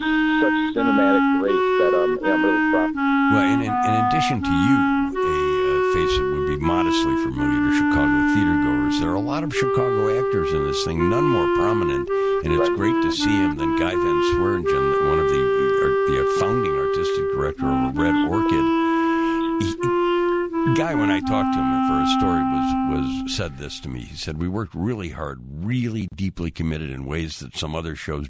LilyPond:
\new Staff \with { instrumentName = "clarinet" } { \time 4/4 \tempo 4 = 82 dis'4 cis'4 fis'4 dis'4 | cis'4 b4 cis'4 fis'4~ | fis'4 e'4 d'2~ | d'4 g'2 f'4~ |
f'8 g'8 f'8 e'8 d'8 e'8 f'4 | g'1 | c'8 d'8 e'2 f'4 | e'8 d'8 c'2. | }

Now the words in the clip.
such cinematic grace that um yeah I'm really proud. Well, and in, in addition to you, a uh, face that would be modestly familiar to Chicago theater goers, there are a lot of Chicago actors in this thing, none more prominent, and it's Right. great to see him than Guy Van Swearingen, one of the uh, the founding artistic director of a Red Orchid. He, Guy, when I talked to him for a story, was was said this to me. He said, "We worked really hard, really deeply committed in ways that some other shows